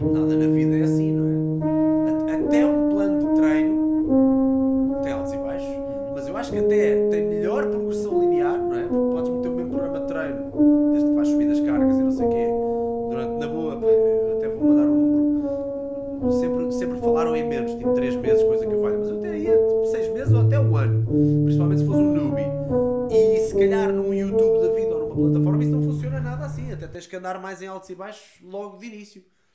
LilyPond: \new Staff \with { instrumentName = "tuba" } { \time 4/4 \tempo 4 = 74 dis2 dis'4 d'4 | dis'4 c'4 cis'2 | gis2 f'4 b4 | cis'4 d'4. c'8 ais4~ |
ais4 a4 d'4 cis'4 | b4 ais4 b8 a8 gis4 | a4 a,4 d4 d'8 cis'8 | b8 a8 g4 a4 d4 | }